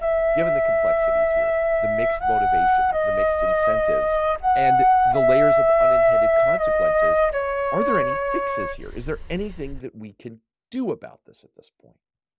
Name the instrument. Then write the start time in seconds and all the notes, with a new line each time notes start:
flute
0.00 E5
2.20 F#5
2.91 D#5
4.40 F#5
5.13 E5
6.58 D#5
7.32 C#5